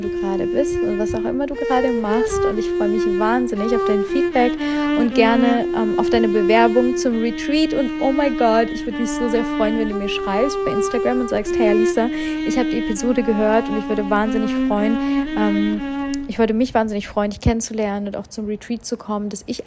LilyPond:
\new Staff \with { instrumentName = "viola" } { \time 4/4 \tempo 4 = 118 f'2. ais'4 | a'8 g'8 f'2 g'4 | f'8 dis'8 d'4 c'4 f'4~ | f'2 dis'2~ |
dis'4. d'2 g'8~ | g'2~ g'8 f'4 dis'8~ | dis'4. cis'2~ cis'8 | c'4 cis'4 dis'4 cis'4 | }